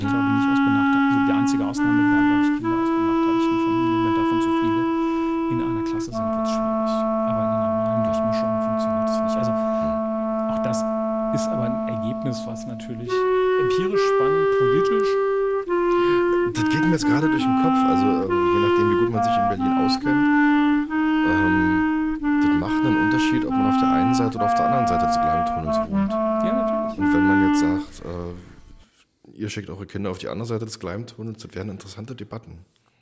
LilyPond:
\new Staff \with { instrumentName = "clarinet" } { \time 4/4 \tempo 4 = 69 cis'2 d'4 e'4~ | e'2. a4~ | a1~ | a2. fis'4 |
g'2 f'4 dis'8 d'16 dis'16 | c'4 f'4 ais8 c'8 d'4 | dis'4. d'8 dis'4 c'4 | ais4. a16 g16 a4 d'4 | }